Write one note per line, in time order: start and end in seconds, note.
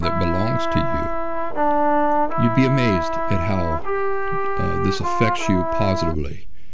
0.02 1.55 E4
1.55 2.29 D4
2.29 3.83 E4
3.85 5.00 G4
5.02 5.39 F4
5.39 6.15 E4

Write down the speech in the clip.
that belongs to you, you'd be amazed at how uh, this affects you positively